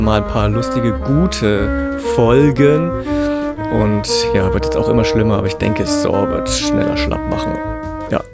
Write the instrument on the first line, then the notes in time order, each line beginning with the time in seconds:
bassoon
0.01 G#3
0.51 C4
1.00 G#3
1.54 C#4
2.02 A#3
2.55 C4
3.04 D4
3.56 D#4
4.06 A#3
4.58 D#3
5.59 D#4
5.85 D4
6.11 C4
6.59 D4
7.10 D#4